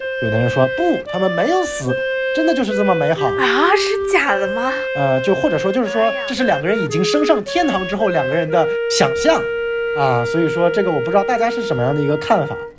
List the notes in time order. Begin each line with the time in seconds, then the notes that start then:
0.00 C5
1.05 D5
1.86 C5
2.67 B4
3.16 G4
4.25 C5
5.82 C#5
6.36 C5
6.65 A#4
6.88 G#4
7.45 C#5
7.97 C5
8.47 A#4